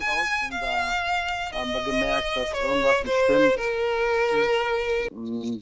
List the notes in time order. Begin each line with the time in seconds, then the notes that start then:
0.00 G#5
0.50 F5
1.52 D#5
2.53 C#5
3.06 C5
3.57 A#4